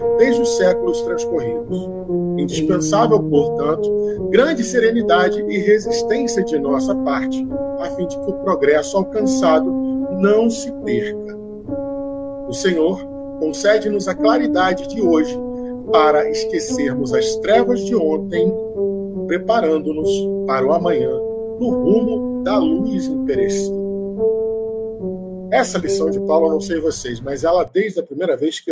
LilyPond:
\new Staff \with { instrumentName = "tuba" } { \time 4/4 \tempo 4 = 72 ais2 fis8 f8 dis4 | ais8 gis8 fis4 gis4 ais4 | c'4 cis'2 c'4 | cis'4 gis4 cis'2~ |
cis'4 d'8 cis'8 b4 a4 | b8 a8 g4 a8 g8 fis4 | g4 a4 b4 c'4 | g4 a4 fis4 g4 | }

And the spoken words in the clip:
desde os séculos transcorridos. Indispensável, portanto, grande serenidade e resistência de nossa parte, a fim de que o progresso alcançado não se perca. O Senhor concede-nos a claridade de hoje para esquecermos as trevas de ontem, preparando-nos para o amanhã no rumo da luz imperecível. Essa lição de Paulo, eu não sei vocês, mas ela, desde a primeira vez que